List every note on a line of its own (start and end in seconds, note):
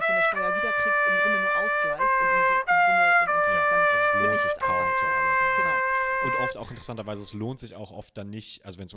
0.00 0.33 E5
0.34 1.97 D5
1.98 2.64 C5
2.67 3.27 F5
3.27 4.57 D5
4.61 6.57 C5